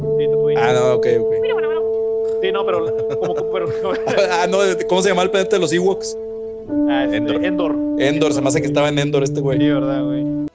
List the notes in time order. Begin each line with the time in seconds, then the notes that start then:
0.00 A3
6.68 D4
8.55 D3
9.51 D4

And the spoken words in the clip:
Sí, Tatooine. Ah, no, ok, ok. Sí, no, pero como, como- pero, ah, no, ¿cómo se llama el planeta de los Ewoks? ah, este, Endor. Endor. Endor, se me hace que estaba en Endor este güey. Sí, verdad, güey.